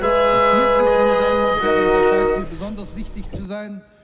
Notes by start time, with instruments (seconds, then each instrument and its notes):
0.00 bassoon G#3, cello G#4, horn B4, oboe E5
0.85 oboe D#5
1.59 bassoon D#4, cello F#4, horn A#4